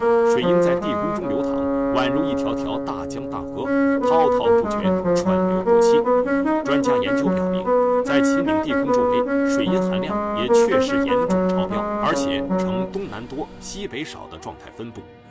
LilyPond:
\new Staff \with { instrumentName = "bassoon" } { \time 4/4 \tempo 4 = 149 ais4 f4 gis4 cis4~ | cis1~ | cis4 cis'4 b4 ais8 gis8 | fis8 f8 fis4 ais4 b8 cis'8 |
dis'8 cis'8 b8 cis'8 fis4 b4 | cis'4 dis'8 cis'8 b4 cis'4 | fis4 gis4 ais8 c'8 cis'8 b8 | fis4 gis4 cis4 fis4 | }